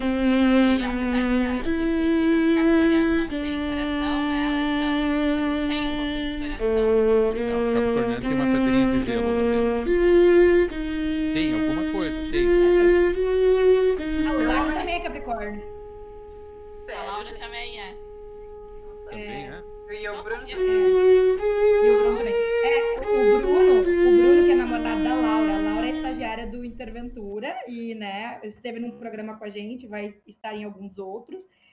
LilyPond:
\new Staff \with { instrumentName = "viola" } { \time 4/4 \tempo 4 = 73 c'4 b4 e'2 | d'1 | a4 ais4 c'4 ais4 | f'4 dis'2 f'4 |
fis'4 dis'4 gis'2~ | gis'1~ | gis'4 fis'4 gis'4 ais'4 | gis'8 fis'8 f'4 dis'2 | }